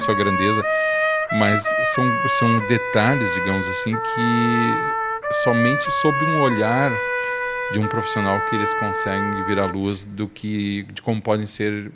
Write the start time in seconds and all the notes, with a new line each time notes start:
0.00 C#5
0.61 D#5
1.28 E5
1.64 D#5
1.94 C#5
2.59 B4
3.91 A4
5.22 D5
5.84 C#5
6.49 B4
7.81 A4